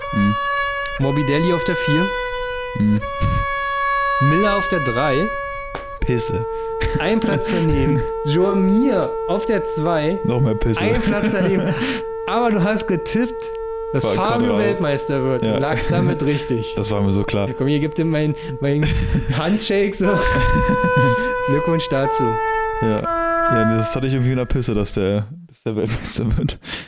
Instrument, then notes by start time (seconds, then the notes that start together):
oboe
0.00 C#5
1.01 B4
3.00 C#5
6.00 A4
20.03 B4
22.02 A4
23.02 E4